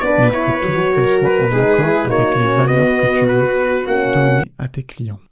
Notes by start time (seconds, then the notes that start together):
0.00 B3 D4 B4 D5
0.31 E4 C#5
0.62 F#3 F#4
0.94 A#4
1.24 B4
1.51 G#3 D#4 G#4
1.80 E4
2.07 A#3 D#4 F#4 C#5
2.37 C#4
2.67 B3 D#5
3.27 B4
3.86 A#3 C#4 F#5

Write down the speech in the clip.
mais il faut toujours qu'elle soit en accord avec les valeurs que tu veux donner à tes clients.